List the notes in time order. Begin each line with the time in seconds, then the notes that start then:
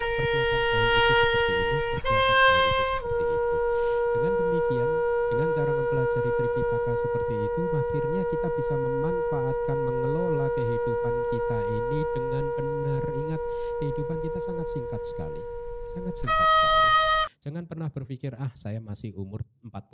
0.00 A#4
2.04 C5
3.00 A#4
16.26 D#5